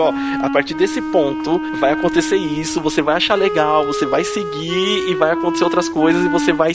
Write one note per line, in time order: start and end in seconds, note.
0.00 0.66 C#4
0.68 3.31 D#4
3.31 4.63 G#4
4.66 5.28 F#4
5.28 5.94 E4
5.96 6.61 D4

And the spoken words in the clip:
ó, a partir desse ponto vai acontecer isso, você vai achar legal, você vai seguir e vai acontecer outras coisas e você vai